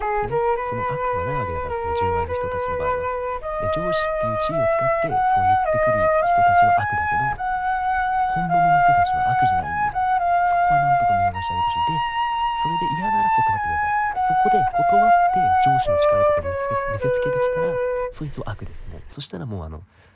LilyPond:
\new Staff \with { instrumentName = "flute" } { \time 4/4 \tempo 4 = 106 gis'8 ais'8 b'2 ais'4 | b'2 dis''2 | e''4 fis''4 dis''4 f''4 | gis''4 fis''2 f''4 |
fis''4 gis''8 fis''8 f''2 | ais''2. a''4 | gis''4 fis''4 f''4 fis''4 | d''4 cis''4 b'2 | }